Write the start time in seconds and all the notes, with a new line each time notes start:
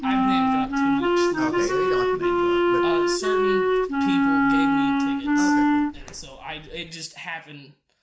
0.00 C4
0.68 C#4
1.00 F4
1.32 D#4
1.51 F4
1.67 F#4
2.19 F4
3.19 F#4
3.88 C#4
5.23 D4